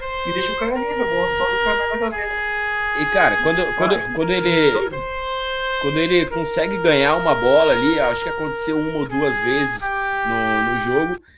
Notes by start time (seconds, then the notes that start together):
0.00 C5
0.75 A#4
2.11 G#4
4.20 A#4
4.91 C5
6.30 A#4
9.09 G#4
9.80 G4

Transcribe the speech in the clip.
e deixa o cara livre. A bola sobe o caminho na gaveta. E cara, quando, quando, cara, quando ele. Quando ele consegue ganhar uma bola ali, acho que aconteceu uma ou duas vezes no, no jogo,